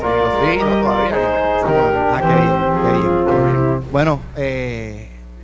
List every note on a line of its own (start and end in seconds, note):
0.00 0.31 A#3
0.00 0.55 F4
0.00 1.08 A#4
0.00 0.56 D5
0.32 0.56 G#3
0.56 1.10 G3
0.56 0.84 G4
0.56 0.85 D#5
0.84 1.11 F4
0.84 1.11 D5
1.10 1.64 G#3
1.10 1.93 D#4
1.10 1.65 G#4
1.10 1.65 C5
1.65 2.20 D#3
1.65 3.00 G4
1.65 2.17 A#4
1.93 2.20 D4
2.17 2.72 E3
2.17 3.84 C4
2.17 2.72 C5
2.72 3.26 F3
2.72 3.26 G#4
3.02 3.53 F4
3.26 3.84 C3
3.26 3.80 G4
3.53 3.80 E4